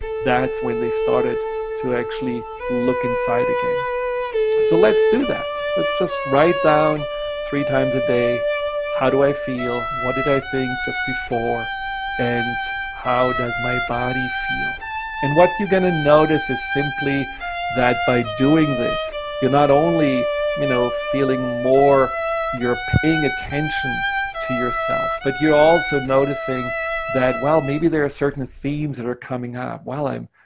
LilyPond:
\new Staff \with { instrumentName = "violin" } { \time 4/4 \tempo 4 = 69 a'2. b'4~ | b'4 a'4 d''4 cis''4 | d''2. e''4 | fis''4 g''2 e''8 f''8 |
g''4 a''4 g''2 | f''4 dis''4 d''2~ | d''4 e''4 fis''4 g''4 | e''4 fis''4 e''2 | }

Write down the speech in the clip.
that's when they started to actually look inside again. So let's do that. Let's just write down three times a day how do I feel? What did I think just before? And how does my body feel? And what you're going to notice is simply that by doing this, you're not only you know feeling more you're paying attention to yourself but you're also noticing that well maybe there are certain themes that are coming up well i'm